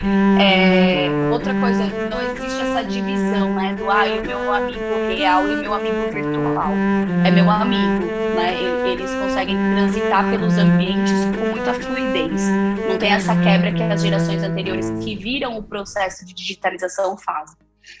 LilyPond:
\new Staff \with { instrumentName = "cello" } { \time 4/4 \tempo 4 = 127 g4 fis4 d4 g4 | a8 b8 c'4 g2 | a4 b4 a4 d'4 | a4 d4 g4 f4 |
g4 a4 b4 c'4 | g4 a8 g8 f4 g4 | a8 b8 c'4 g4 a8 g8 | f4 e2 a,4 | }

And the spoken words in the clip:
É, outra coisa, não existe essa divisão, né, do ah, o meu amigo real e meu amigo virtual é meu amigo, né? Eles conseguem transitar pelos ambientes com muita fluidez. Não tem essa quebra que as gerações anteriores que viram o processo de digitalização fazem.